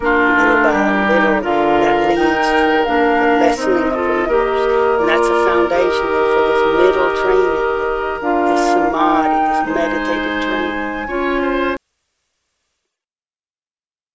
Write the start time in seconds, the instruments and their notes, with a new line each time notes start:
0.00 bassoon A#3, clarinet D4, oboe F4, flute A#4
0.37 bassoon A3
0.72 bassoon G3, oboe G4
1.10 clarinet D#4
1.41 bassoon D3, clarinet F4, oboe A#4, flute F5
2.15 bassoon D#3, clarinet D#4, flute G5
2.85 bassoon A#3, clarinet D4, flute F5
3.55 bassoon C4, clarinet D#4, flute D#5
3.94 clarinet F4, oboe A4
4.28 bassoon A#3, clarinet G4, oboe A#4
4.98 clarinet F4, flute D5
5.71 bassoon D#3, clarinet G4, flute D#5
8.20 bassoon D4, clarinet F4, flute F5
8.93 clarinet D#4, bassoon D#4, flute G5
9.64 bassoon G#3, oboe C5, flute G#5
11.07 bassoon C#4, clarinet F4, oboe C#5
11.41 oboe C5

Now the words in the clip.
Little by little, that leads to the lessening of remorse. And that's a foundation then for this middle training that this samadhi, this meditative training.